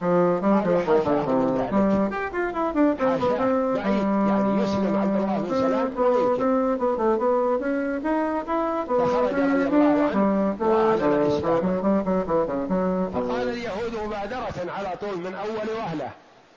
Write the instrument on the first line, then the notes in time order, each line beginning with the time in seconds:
bassoon
0.00 F3
0.41 G3
0.63 F3
0.85 D#3
1.04 D3
1.24 C3
1.71 G3
2.10 G4
2.32 F4
2.53 E4
2.74 D4
2.98 C4
3.18 B3
3.37 C4
3.83 G3
5.47 C4
5.95 B3
6.37 C4
6.78 B3
6.97 A3
7.18 B3
7.59 C#4
8.03 D#4
8.46 E4
8.87 B3
9.30 C#4
9.69 D4
10.12 G3
10.59 A3
10.98 D3
11.42 E3
11.61 F#3
11.82 G3
12.04 F#3
12.26 E3
12.46 C#3
12.69 F#3
13.10 B2